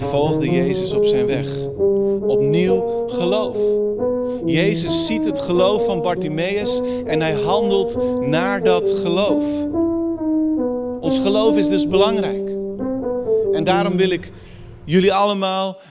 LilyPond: \new Staff \with { instrumentName = "tuba" } { \time 4/4 \tempo 4 = 136 cis8 dis8 f8 fis8 gis4 cis4 | g4 gis4 ais4 b4 | gis4 b4 e4 e'8 dis'8 | cis'8 b8 ais4 fis4 b4 |
ais8 gis8 ais4 b4. a8 | g4 d'4 e'4 dis'4 | b4 c'4 d'4 g4~ | g4 c'8 b8 a8 g8 f4 | }